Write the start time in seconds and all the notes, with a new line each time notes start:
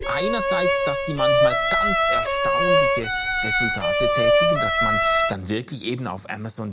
0.02 C#5
1.17 D5
1.49 E5
2.25 C#5
3.03 F#5
3.81 D5
4.55 E5